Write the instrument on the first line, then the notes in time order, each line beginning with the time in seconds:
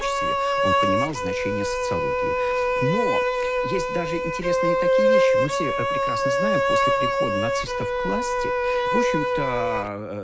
violin
0.00 C#5
1.14 B4
4.42 C5
5.48 C#5
7.66 B4